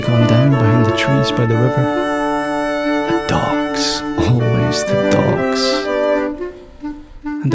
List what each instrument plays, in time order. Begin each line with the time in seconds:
0.00 bassoon G#3, horn E4, trumpet B4, violin D5
0.50 bassoon A3, trumpet A4, violin C#5
1.00 bassoon A2
1.48 bassoon D3, horn D4, violin F#5
4.37 horn A3, trumpet F#4, violin D5
4.85 bassoon G3, horn B3, trumpet G4
5.35 bassoon C4, horn C4, violin E5
5.84 bassoon B3, horn D4, violin D5